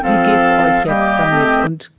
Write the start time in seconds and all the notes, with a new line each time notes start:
0.00 F3 C4 A4 F5
0.84 G3 A#3 G4 D#5
1.29 A3 C4